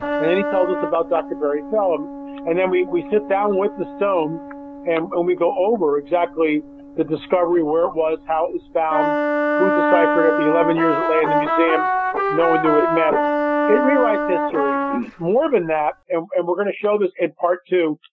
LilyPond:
\new Staff \with { instrumentName = "trombone" } { \time 4/4 \tempo 4 = 128 d'2 cis'2~ | cis'1~ | cis'1~ | cis'1~ |
cis'2. d'4~ | d'2. e'4 | d'8 e'8 fis'4 g'8 fis'8 e'4 | d'2. cis'4 | }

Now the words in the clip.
And then he tells us about Dr. Barry Fellham. And then we, we sit down with the stone and, and we go over exactly the discovery, where it was, how it was found, who deciphered it, the 11 years it lay in the museum. No one knew what it meant. It rewrites history. More than that, and, and we're going to show this in part two.